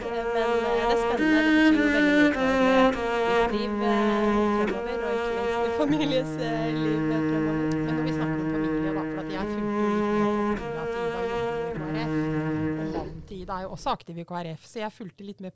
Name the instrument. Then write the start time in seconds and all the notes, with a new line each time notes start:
cello
0.00 A#3
1.18 D#4
1.74 D4
2.34 C4
2.94 A#3
3.49 G#3
4.70 A#3
5.88 D#3
9.40 G#3
10.57 A#3
11.76 D#3